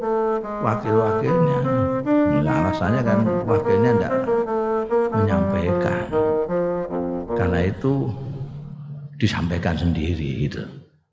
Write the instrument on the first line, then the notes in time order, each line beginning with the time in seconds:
bassoon
0.00 A3
0.42 G#3
0.83 A3
1.25 B3
1.63 C4
2.04 D4
2.44 D#4
2.82 G#3
3.04 G3
3.23 F3
3.46 D#3
3.63 A#3
4.08 C4
4.25 A#3
4.45 A3
4.89 A#3
5.11 A3
5.27 G3
5.64 F3
6.10 D#3
6.47 F3
6.89 F2
7.26 A#2